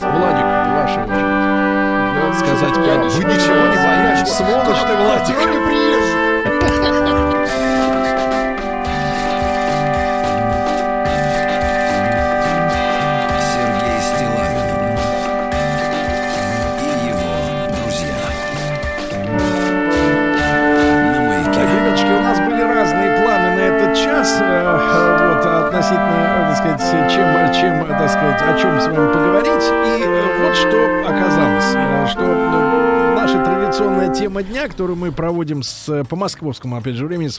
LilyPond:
<<
  \new Staff \with { instrumentName = "flute" } { \time 4/4 \tempo 4 = 56 g'4 b'4 cis''4 d''8 fis''8 | e''4 c''4 d''4 e''4 | d''1~ | d''1~ |
d''2. fis''4 | e''8 f''16 g''16 f''4 e''4 d''4 | e''4 f''4 dis''4 d''4 | c''4 ais'4 a'4 g'4 | }
  \new Staff \with { instrumentName = "oboe" } { \time 4/4 d'4 g'2 a'4 | b'4 a'4. g'4.~ | g'1~ | g'1~ |
g'2 a'2 | ais'4 a'4. g'8 f'4 | g'4 a'4 g'4 f'8 g'8 | a'4 g'4 f'2 | }
  \new Staff \with { instrumentName = "clarinet" } { \time 4/4 b4 d'4 e'4 d'8 cis'8 | b4 e'4 d'4 c'4 | b1~ | b1~ |
b2 d'2~ | d'2 cis'4 a4 | ais4 c'4 ais8 c'8 d'8 e'8 | f'8 dis'8 d'8 c'16 ais16 c'2 | }
  \new Staff \with { instrumentName = "bassoon" } { \time 4/4 g,4 g4 fis8 e8 fis4 | gis4 a4 b4 c'4 | g1~ | g1~ |
g2 fis8 e8 d4 | g4 a2 d4 | g4 f4 g8 a8 ais4 | f4 g4 a8 ais8 c'4 | }
>>